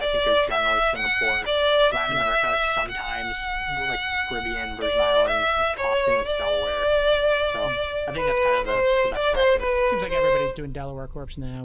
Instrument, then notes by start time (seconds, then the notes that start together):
violin
0.00 D5
0.50 E5
0.95 F#5
1.46 D5
1.92 E5
2.88 F#5
4.81 D5
5.27 E5
5.77 C#5
6.25 D5
8.16 B4
8.65 C5
9.15 D5
9.35 C5
9.60 B4
10.09 C5